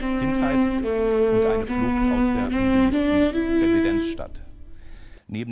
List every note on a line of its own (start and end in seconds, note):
0.00 0.83 C4
0.83 1.67 A3
1.67 2.50 B3
2.50 2.92 C4
2.92 3.33 D4
3.33 4.16 E4